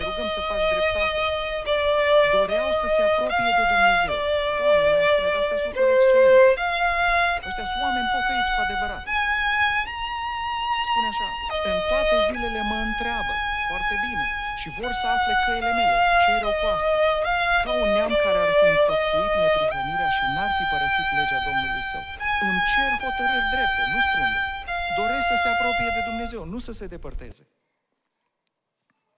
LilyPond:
\new Staff \with { instrumentName = "violin" } { \time 4/4 \tempo 4 = 73 dis''2 d''4 dis''4 | f''4 d''2 c''4 | f''4 fis''2 gis''4 | ais''2 dis''4 gis''4~ |
gis''2 fis''4 f''4 | dis''4 f''8 dis''8 d''4 dis''4 | g''2. gis''4 | g''2 f''2 | }